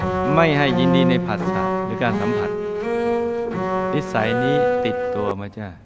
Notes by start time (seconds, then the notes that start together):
0.00 F#3
0.70 F3
1.43 F#3
2.11 G#3
2.82 A#3
3.53 F#3
4.23 B3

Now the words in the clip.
ไม่ให้ยินดีในผัสสะหรือการสัมผัสนิสัยนี้ติดตัวมาจ้า